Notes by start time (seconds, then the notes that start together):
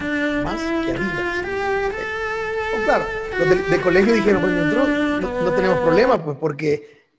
0.00 D4
0.47 E4
0.97 F4
1.43 G4
1.90 A4
3.32 F#4
3.55 G4
3.80 F#4
4.04 E4
4.29 D4
5.22 B3